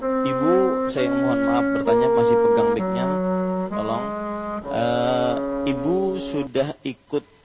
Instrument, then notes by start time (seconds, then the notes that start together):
bassoon
0.00 C4
0.94 C#4
1.85 A#3
2.77 F#3
3.70 G#3
4.62 C#3